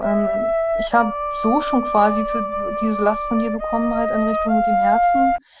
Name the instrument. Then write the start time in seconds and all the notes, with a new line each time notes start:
flute
0.00 E5
0.90 D5
3.58 D#5
4.47 F5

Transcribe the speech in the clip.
Ähm, ich habe so schon quasi für diese Last von dir bekommen, halt in Richtung mit dem Herzen.